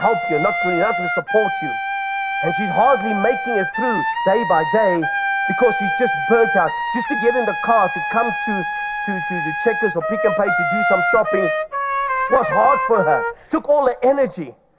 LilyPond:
\new Staff \with { instrumentName = "trumpet" } { \time 4/4 \tempo 4 = 144 f''2. g''4~ | g''1~ | g''4 a''4 ais''2 | g''1 |
ais''4 gis''2.~ | gis''1 | dis''4 f''2 dis''4 | cis''4 c''8 cis''16 dis''16 c''4 ais'4 | }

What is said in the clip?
help you, not, we're not going to support you. And she's hardly making it through day by day because she's just burnt out. Just to get in the car to come to, to, to the Checkers or Pick n Pay to do some shopping was hard for her. Took all the energy.